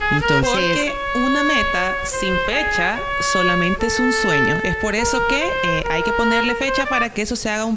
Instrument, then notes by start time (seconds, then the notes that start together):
oboe
0.00 G#4
0.20 A#4
0.43 C5
0.86 C#5
2.11 C5
2.51 G#4
2.94 C#5
3.78 A4
4.97 A#4
5.39 C5
5.83 A#4
6.66 C5
6.84 D5